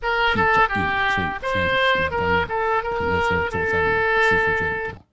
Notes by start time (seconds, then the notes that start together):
0.02 A#4
0.36 A4
0.68 G4
1.42 C5
2.10 A#4
2.48 A4
2.83 A#4
3.51 A4